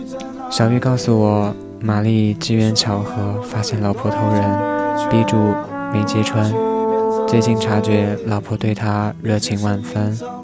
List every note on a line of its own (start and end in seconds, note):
0.00 4.04 E4
4.04 5.66 D4
5.68 6.48 C#4
6.48 8.10 A3